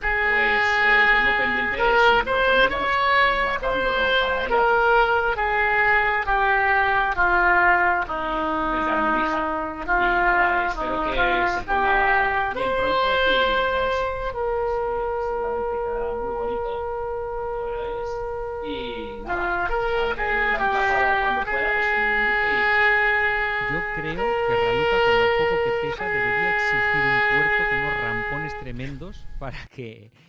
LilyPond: \new Staff \with { instrumentName = "oboe" } { \time 4/4 \tempo 4 = 67 gis'2 ais'8 c''8 cis''4 | c''4 ais'4 gis'4 g'4 | f'4 dis'2 f'4 | dis'8 f'8 g'4 c''2 |
ais'1~ | ais'4. f'8 ais'8 gis'8 g'4 | gis'2. ais'4~ | ais'4 gis'2. | }